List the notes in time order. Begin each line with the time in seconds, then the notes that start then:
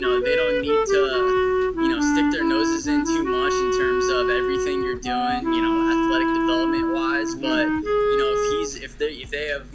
0.00 F#4
0.21 B4
0.65 A4
0.87 G4
1.09 F#4
1.73 E4
1.95 D4
2.36 E4
2.84 D4
3.03 E4
3.23 F#4
5.01 B3
5.42 E4
7.40 D#4
7.82 G#4